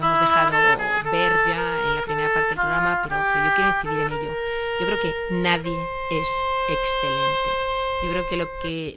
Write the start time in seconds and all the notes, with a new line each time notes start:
0.01 E4
0.51 A4
0.78 G#4
1.04 A4
1.55 A#4
2.07 A4
2.55 F4
3.09 G4
3.84 A4
4.09 A#4
5.64 C5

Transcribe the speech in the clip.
hemos dejado ver ya en la primera parte del programa, pero, pero yo quiero incidir en ello. Yo creo que nadie es excelente. Yo creo que lo que,